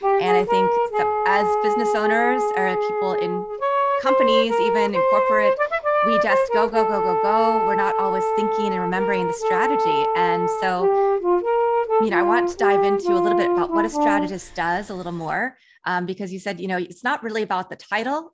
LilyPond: \new Staff \with { instrumentName = "saxophone" } { \time 4/4 \tempo 4 = 134 g'8 gis'8 ais'4 gis'2~ | gis'1 | cis''4 c''4 ais'4 c''4~ | c''8 d''16 e''16 d''4 c''8 ais'8 a'4~ |
a'1 | ais'4 a'2. | g'4 f'8 ais'4 a'8 f'4 | g'4 f'4. e'8 d'4 | }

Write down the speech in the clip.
And I think as business owners or people in companies, even in corporate, we just go, go, go, go, go. We're not always thinking and remembering the strategy. And so, you know, I want to dive into a little bit about what a strategist does a little more, um, because you said, you know, it's not really about the title;